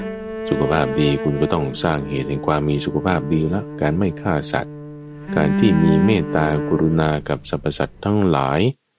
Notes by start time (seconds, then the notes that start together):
0.00 A3
1.74 D3
5.27 G3
6.16 D3